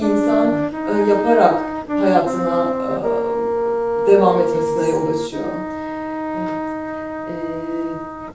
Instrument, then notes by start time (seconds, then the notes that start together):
bassoon
0.00 D4
0.72 D#4
1.87 D4
2.24 C4
3.02 A#3
5.31 D#4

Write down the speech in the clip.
insan e, yaparak hayatına e, devam etmesine yol açıyor. Evet. Ee,